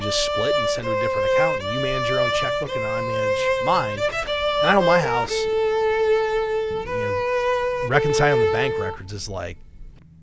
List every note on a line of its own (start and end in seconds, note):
0.00 0.79 D5
0.83 1.60 C5
1.60 2.65 D5
2.67 3.97 C5
3.97 4.10 D5
4.11 4.25 E5
4.27 4.78 D5
4.78 5.01 C5
5.01 5.28 A#4
5.28 6.85 A4
6.85 7.90 B4
7.91 8.96 A4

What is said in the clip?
just split and send to a different account and you manage your own checkbook and I manage mine. And I know my house you know reconciling the bank records is like